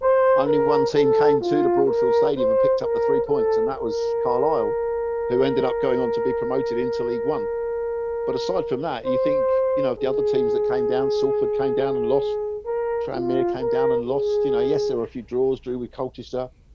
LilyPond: \new Staff \with { instrumentName = "horn" } { \time 4/4 \tempo 4 = 128 c''4 ais'4 a'4 f'4 | ais'4 c''4 ais'4 a'4 | ais'1~ | ais'1~ |
ais'2.~ ais'16 c''8.~ | c''4~ c''16 gis'2~ gis'8.~ | gis'2. ais'4 | f'4 ais'4 gis'2 | }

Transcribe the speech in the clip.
Only one team came to the Broadfield Stadium and picked up the three points, and that was Carlisle, who ended up going on to be promoted into League One. But aside from that, you think, you know, of the other teams that came down, Salford came down and lost, Tranmere came down and lost. You know, yes, there were a few draws, drew with Colchester,